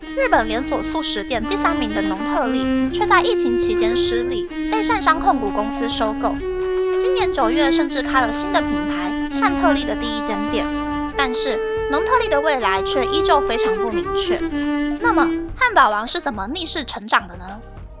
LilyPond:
\new Staff \with { instrumentName = "viola" } { \time 4/4 \tempo 4 = 124 dis'2. d'4 | dis'8 d'8 c'4 f'2~ | f'4~ f'16 dis'4 cis'4.~ cis'16~ | cis'4~ cis'16 fis'2 e'8.~ |
e'16 d'2. cis'8.~ | cis'16 d'2~ d'8. a'4~ | a'2 g'2 | a'8 g'16 f'16 g'8 f'16 e'16 d'4 e'4 | }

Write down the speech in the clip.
日本连锁素食店第三名的农特利却在疫情期间失利，被善商控股公司收购。今年九月甚至开了新的品牌善特利的第一间店，但是农特利的未来却依旧非常不明确。那么汉堡王是怎么逆势成长的呢？